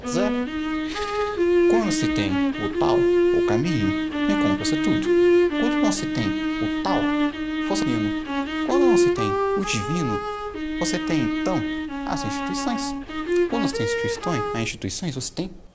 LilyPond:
\new Staff \with { instrumentName = "viola" } { \time 4/4 \tempo 4 = 131 b4 dis'4 gis'4 f'4 | dis'4 cis'8 dis'8 f'2 | dis'4 d'4 dis'4 f'4 | d'4 dis'2 d'4 |
dis'2 cis'8 dis'8 f'4 | g'4 gis'2 dis'4~ | dis'2 cis'2~ | cis'8 dis'8 f'8 cis'8 ais'4 gis'4 | }